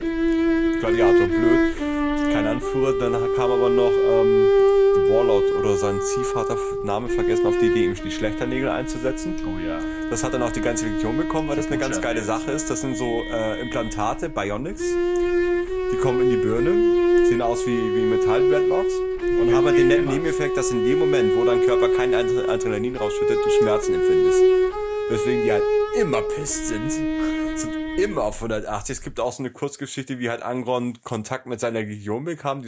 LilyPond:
\new Staff \with { instrumentName = "viola" } { \time 4/4 \tempo 4 = 68 e'4 f'8 e'8 d'4 g'4~ | g'1 | f'4 dis'2.~ | dis'1~ |
dis'8. f'4 fis'4 f'4 fis'16~ | fis'4.~ fis'16 f'4 fis'4~ fis'16~ | fis'2 gis'4 fis'4 | gis'2 dis'2 | }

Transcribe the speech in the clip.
Gladiator, blöd. Kein Anführer, dann kam aber noch ähm, Warlord oder sein Ziehvater, Name vergessen, auf die Idee, ihm die Schlechternägel einzusetzen. Oh ja. Das hat dann auch die ganze Legion bekommen, weil das eine ganz geile Sache ist. Das sind so äh, Implantate, Bionics. Die kommen in die Birne, sehen aus wie, wie Metall-Dreadlocks und haben halt den netten. Nebeneffekt, dass in dem Moment, wo dein Körper kein Adre- Adrenalin rausschüttet, du Schmerzen empfindest. Weswegen die halt immer pisst sind. Sind immer auf 180. Es gibt auch so eine Kurzgeschichte, wie halt Angron Kontakt mit seiner Legion bekam, die